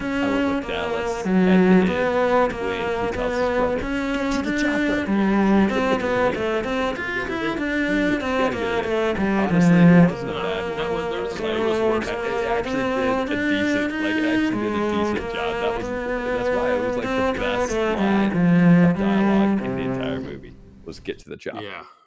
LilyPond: \new Staff \with { instrumentName = "cello" } { \time 4/4 \tempo 4 = 95 cis'4 ais4 fis4 b4 | ais4 b4 cis'4 d'4 | g4 c'8 b8 a8 c'8 f'8 e'8 | d'4 c'8 ais8 a8 g8 f4 |
ais2 a4 ais4 | c'4 d'4 dis'4 gis4 | ais4 b2 c'8 b8 | a8 g8 f4 g4 c4 | }